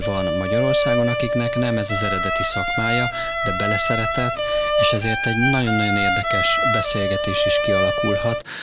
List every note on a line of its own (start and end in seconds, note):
0.01 1.88 D5
1.89 2.51 E5
2.51 3.12 F5
3.12 4.36 E5
4.36 4.98 D5
5.00 5.63 G5
5.66 6.23 F5
6.23 6.84 E5
6.84 8.40 D5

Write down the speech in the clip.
van Magyarországon, akiknek nem ez az eredeti szakmája, de beleszeretett, és ezért egy nagyon-nagyon érdekes beszélgetés is kialakulhat